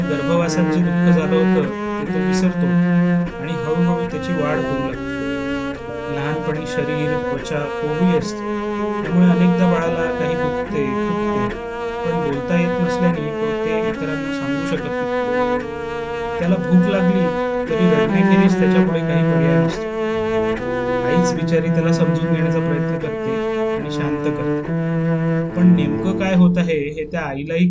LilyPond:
\new Staff \with { instrumentName = "cello" } { \time 4/4 \tempo 4 = 73 cis'8 dis8 f8 fis8 gis8 fis8 f4 | ais4 c'4 cis'4 ais4 | b4 ais4 gis4 ais4 | b4 gis4 ais4 b4 |
a4 cis'4 b4 ais4 | b4. a8 g8 fis8 e4 | a4 b4 e2 | a4 d4 e4 a,4 | }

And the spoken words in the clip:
गर्भवासात जे दुःख झालं होतं ते तो विसरतो आणि हळूहळू त्याची वाढ होऊ लागते. लहानपणी शरीर त्वचा कोवळी असते. त्यामुळे अनेकदा बाळाला काही दुखते खुपते पण बोलता येत नसल्याने तो ते इतरांना सांगू शकत नाही. त्याला भूक लागली तरी रडण्याखेरीज त्याच्या पुढे काही पर्याय नसतो. आईच बिचारी त्याला समजून घेण्याचा प्रयत्न करते आणि शांत करते. पण नेमकं काय होत आहे हे त्या आईलाही